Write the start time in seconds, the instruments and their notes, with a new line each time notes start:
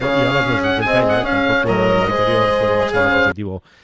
0.00 bassoon C#3, cello G#4, horn C#5, oboe F5
0.40 bassoon C#4
0.63 oboe F#5
0.81 bassoon C4, horn D#5, oboe G#5
1.08 oboe F#5
1.22 bassoon C#4, horn C#5, oboe F5
1.67 bassoon F#3, cello A#4, oboe D#5
2.08 bassoon G#3, cello G#4, horn C5
2.93 bassoon C#3, horn C#5, oboe F5
3.11 horn C5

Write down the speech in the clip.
Y además nos, de este año, ¿eh? tampoco el anterior fue demasiado positivo